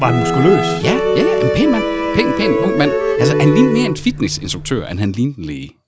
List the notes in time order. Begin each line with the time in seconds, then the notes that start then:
0.00 E3 B3 G#4 E5
0.80 F#3 F#4 A4 D5
1.57 G#3 E4 B4
2.38 A3 C#5
2.76 F#4 A4
2.98 G4
3.17 D3 F#4 B4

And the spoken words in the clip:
Var han muskuløs? Ja, ja, ja, en pæn mand. Pæn, pæn, ung mand. Altså, han lignede mere en fitnessinstruktør, end han lignede en læge.